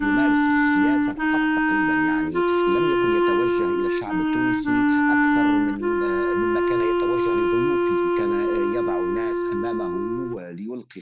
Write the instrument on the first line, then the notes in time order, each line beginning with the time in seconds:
clarinet
0.00 D4
1.16 D#4
2.31 F4
4.05 D#4
4.62 D4
5.79 F4